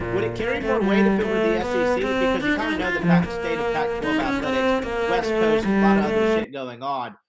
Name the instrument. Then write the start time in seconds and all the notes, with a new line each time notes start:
cello
0.00 A#2
0.41 A#3
0.61 A3
0.80 G3
1.22 A3
1.61 B3
2.01 C4
2.41 D4
2.59 D#4
2.82 F4
3.03 F3
3.24 A#3
4.02 D#4
4.23 C#4
4.43 C4
4.82 A#3
5.22 A3
5.64 G3
6.03 A3